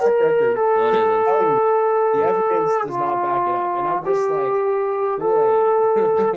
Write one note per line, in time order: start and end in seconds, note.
0.00 0.56 A#4
0.56 2.87 A4
2.87 4.02 F4
4.04 5.20 G4
5.20 6.35 A4